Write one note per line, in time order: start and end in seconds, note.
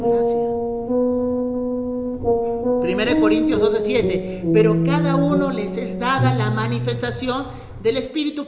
0.00 0.87 A#3
0.87 2.19 B3
2.23 2.62 A#3
2.62 3.06 B3
3.08 3.52 D#4
3.53 3.97 G#3
4.01 4.42 F#3
4.42 5.29 E3
5.29 6.17 F#3
6.17 7.05 B2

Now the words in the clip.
gracia. 1 Corintios 12:7. Pero cada uno les es dada la manifestación del Espíritu.